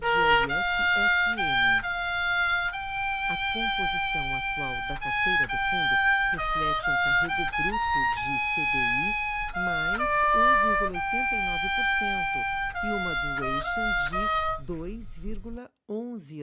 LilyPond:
\new Staff \with { instrumentName = "oboe" } { \time 4/4 \tempo 4 = 132 ais'4 f''2 g''4 | f''2 g''2~ | g''2. gis''4 | g''2 dis''4 f''4 |
g''8 gis''8 ais''4 gis''2~ | gis''4 f''4 d''2 | g''1 | f''4. dis''8 f''4 dis''4 | }